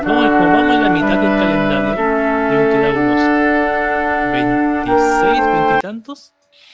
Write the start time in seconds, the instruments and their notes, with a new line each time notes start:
0.00 bassoon D3, clarinet D4, oboe F#4, flute F#5
0.99 bassoon G3, oboe B4, flute E5
1.96 bassoon A3, clarinet C#4, oboe A4
2.92 bassoon D4, clarinet D4, flute F#5
4.86 bassoon A#3, oboe A#4, flute G5
5.36 bassoon A3, oboe C5